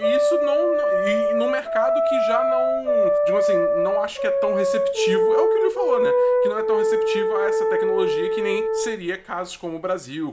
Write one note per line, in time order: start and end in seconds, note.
0.00 1.64 D5
1.65 2.85 E5
2.85 4.08 D5
4.15 4.94 C#5
4.94 5.74 A4
5.74 6.55 B4
6.55 9.02 A4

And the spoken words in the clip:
E isso não, não- e no mercado que já não, digamos assim, não acho que é tão receptivo. É o que ele falou, né? Que não é tão receptivo a essa tecnologia que nem seria casos como o Brasil,